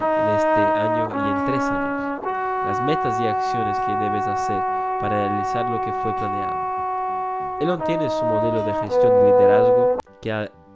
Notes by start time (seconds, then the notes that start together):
0.00 D#4
1.11 C#4
2.24 F#4
7.78 D#4
8.87 B3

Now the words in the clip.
en este año y en tres años las metas y acciones que debes hacer para realizar lo que fue planeado. Elon tiene su modelo de gestión y liderazgo que ha